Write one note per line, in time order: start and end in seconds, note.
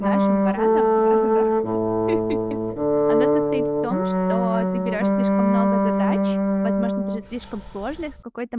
0.00 0.55 G3
0.55 1.62 A3
1.62 2.73 A2
2.75 3.86 D3
3.89 4.98 F#3
4.98 7.20 G3